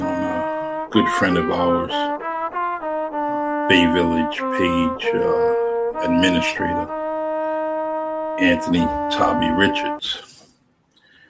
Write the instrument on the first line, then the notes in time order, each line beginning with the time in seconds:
trombone
0.00 D#4
0.94 F4
1.28 G4
1.57 C4
1.88 D4
2.20 E4
2.52 F4
2.81 D#4
3.11 D4
4.36 C4
5.02 A#3
5.93 D#4
6.58 D4
6.87 D#4
8.75 D4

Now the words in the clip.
on a good friend of ours, uh, Bay Village page uh, administrator, Anthony Tobby Richards.